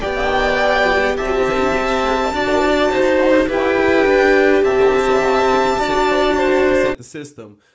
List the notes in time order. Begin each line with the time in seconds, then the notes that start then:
0.00 B3 G4 D5 G5
1.16 C4 E5 A5
2.32 D4 F#4 D5
2.90 D#4 C5
3.47 E4 G4 B4 G5
4.05 D4
4.62 C4 E5 A5
5.78 D4 F#4 D5
6.37 C5